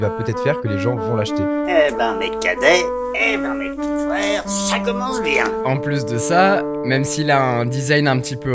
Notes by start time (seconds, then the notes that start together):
0.00 A3
0.30 B3
0.64 C#4
0.95 A3
1.26 D4
1.89 A3
2.53 B3
3.19 C#4
3.76 D4
4.44 G3
5.06 A3
5.69 D3